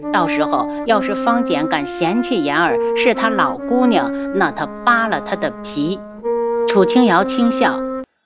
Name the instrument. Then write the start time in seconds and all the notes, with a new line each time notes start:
bassoon
0.00 D4
0.88 C4
1.77 F4
2.67 A#3
3.12 C4
3.56 C#4
4.44 G#3
6.22 A#3
7.16 C4